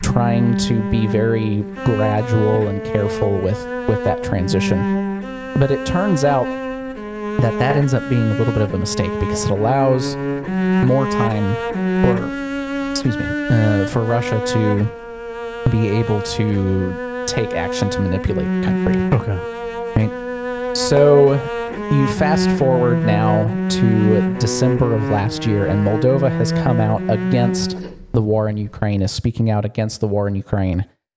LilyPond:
\new Staff \with { instrumentName = "cello" } { \time 4/4 \tempo 4 = 69 g2 c'8 b8 a4 | b4 g4 c'2 | gis4 cis'4 gis4 cis4 | fis8 gis8 ais8 fis8 cis'4 d'4 |
b4 ais2 b4~ | b4 fis4 ais4 b4~ | b8 ais8 gis8 fis8 e4 fis4 | b,8 cis8 dis4 e4 fis4 | }